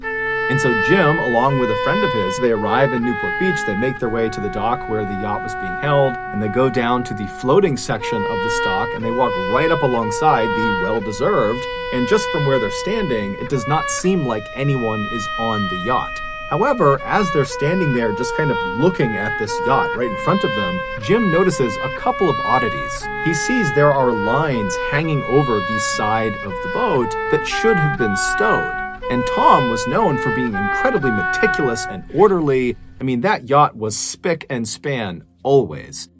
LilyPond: \new Staff \with { instrumentName = "oboe" } { \time 4/4 \tempo 4 = 60 a'4. b'4 a'8 gis'4 | fis'1 | ais'4 b'4 ais'4 b'4~ | b'4. cis''8 dis''2~ |
dis''4 cis''8 b'8 ais'4 gis'8 ais'8 | c''4 cis''8 c''8 cis''4 gis'4 | ais'8 b'8 cis''4. b'8 a'8 g'8 | fis'4 b'4 a'8 g'8 fis'4 | }